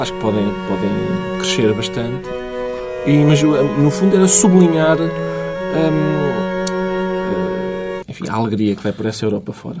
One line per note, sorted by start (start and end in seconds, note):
0.00 2.21 F#3
0.00 3.32 F#4
0.00 2.21 A#4
0.00 2.22 C#5
2.21 2.77 B3
2.21 5.54 B4
2.21 4.43 D#5
2.79 3.34 A#3
3.32 3.86 G#3
3.32 5.54 G#4
3.86 4.41 F#3
4.43 5.56 E3
4.43 8.03 C#5
5.54 8.03 F#3
5.54 8.03 F#4
5.54 8.03 A#4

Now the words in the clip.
Acho que podem, podem crescer bastante. E, mas, no fundo, era sublinhar hum, uh, enfim, a alegria que vai por essa Europa fora.